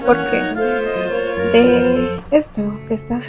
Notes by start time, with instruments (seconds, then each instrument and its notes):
0.00 tuba A#3, cello C#4, clarinet C#5 F#5
0.28 cello D#4
0.54 tuba A3, cello F4, clarinet C5 F5
0.82 clarinet D#5
1.09 tuba A#3, clarinet C#5
1.35 clarinet A#4
1.63 tuba F3, clarinet C5
1.92 clarinet A4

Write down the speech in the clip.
porqué de esto que estás